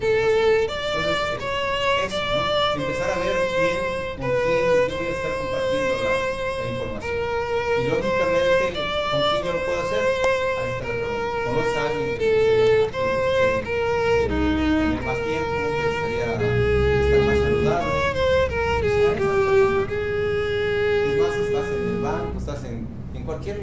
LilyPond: \new Staff \with { instrumentName = "violin" } { \time 4/4 \tempo 4 = 86 a'4 d''4 cis''4 d''4 | c''2 b'4 c''4~ | c''2 ais'4. c''8~ | c''8 d''4 c''2 ais'8~ |
ais'4. a'4 c''4 ais'8~ | ais'8 dis'4 ais'2 gis'8~ | gis'4. cis''8 c''8 ais'8 gis'8 g'8~ | g'8 gis'2.~ gis'8 | }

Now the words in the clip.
que te pasé. Entonces, eh, eso, ¿no? Empezar a ver quién, con quién yo voy a estar compartiendo la, la, información. Y lógicamente, ¿con quién yo lo puedo hacer? Ahí está la pregunta. ¿Conoces a alguien que le guste viajar, que le guste eh, tener más tiempo, que le gustaría estar más saludable? Pues a esas personas. Es más, estás en el banco, estás en, en cualquier